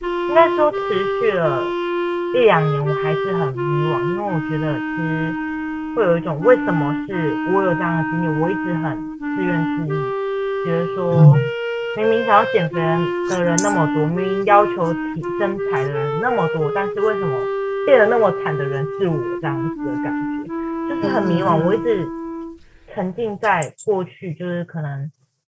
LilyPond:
\new Staff \with { instrumentName = "clarinet" } { \time 4/4 \tempo 4 = 85 f'4 g'4 f'4. gis'8 | g'4 f'4 dis'2~ | dis'4 d'4 dis'2~ | dis'4 d'4 g'2 |
ais'4 c''4 f'4 d'4 | g'8 f'8 dis'8 f'8 g'8 a'8 ais'8 gis'8 | g'2. f'8 e'8 | d'4 e'2. | }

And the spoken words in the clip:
应该说持续了一两年，我还是很迷惘，因为我觉得其实会有一种为什么是我有这样的经历，我一直很自怨自艾，觉得说。嗯明明想要减肥的人那么多，明明要求体身材的人那么多，但是为什么变得那么惨的人是我这样子的感觉，就是很迷惘。嗯我一直沉浸在过去，就是可能